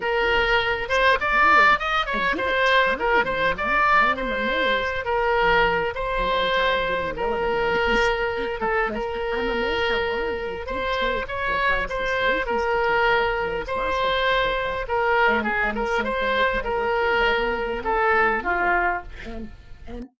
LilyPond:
\new Staff \with { instrumentName = "oboe" } { \time 4/4 \tempo 4 = 101 ais'4. c''8 d''4 dis''8 cis''8 | c''4 ais'8 c''8 d''4 c''4~ | c''8 ais'4. c''2 | ais'2~ ais'8 a'8 ais'4~ |
ais'2 c''4 cis''4 | c''4 ais'2 c''4~ | c''4 ais'4 gis'8 ais'8 c''4 | ais'2 a'4 f'4 | }